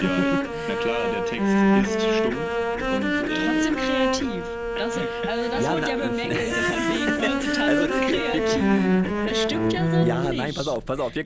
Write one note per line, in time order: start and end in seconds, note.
0.00 0.45 C#4
0.45 1.37 A#3
1.37 1.84 G3
1.85 2.31 A3
2.32 2.79 A#3
2.80 3.01 C4
3.01 3.25 D4
3.27 3.73 D#4
3.74 4.20 C4
4.22 6.50 A#3
6.50 6.73 F4
6.73 6.97 E4
6.97 7.20 D4
7.20 7.43 C#4
7.44 7.89 D4
7.89 8.12 C4
8.14 8.37 A#3
8.37 8.60 A3
8.60 8.81 G3
8.81 9.04 F#3
9.07 9.29 G#3
9.29 9.51 A3
9.51 9.74 A2
9.77 10.23 E3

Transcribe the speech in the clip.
ja, na klar, der Text ist stumpf und äh, Trotzdem kreativ. Das, also das Ja, wird na- ja bemängelt, von wegen total Also, unkreativ. Das stimmt ja so Ja, nicht. nein, pass auf, pass auf. Wir,